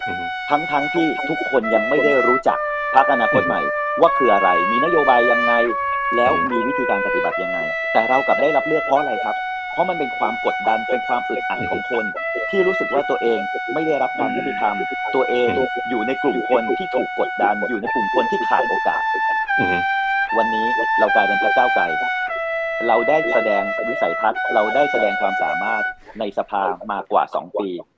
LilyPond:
\new Staff \with { instrumentName = "trumpet" } { \time 4/4 \tempo 4 = 74 fis''2 e''4 d''4~ | d''4 cis''4 d''4 cis''4 | b'4 e''2 fis''4~ | fis''2. e''4 |
fis''1~ | fis''2 a''2 | g''4 a''4 g''4 fis''8 e''8~ | e''2 fis''2 | }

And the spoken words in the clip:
ทั้งทั้งที่ทุกคนยังไม่ได้รู้จักพักอนาคตใหม่ว่าคืออะไร มีนโยบายยังไงแล้วมีวิธีการปฏิบัติยังไงแต่เรากลับได้รับเลือกเพราะอะไรครับเพ ราะมันเป็นความกดดันเป็นความอึดอัดของคนที่รู้สึกว่าตัวเองไม่ได้รับความยุติธรรมตัวเองอยู่ในกลุ่มคนที่ถูกกดดัน อยู่ในกลุ่มคนที่ขาดโอกาสวันนี้เรากลายเป็นพรรคก้าวไกลเราได้แสดงวิสัยทัศน์ เราได้แสดงความสามารถในสภามากว่าสองปี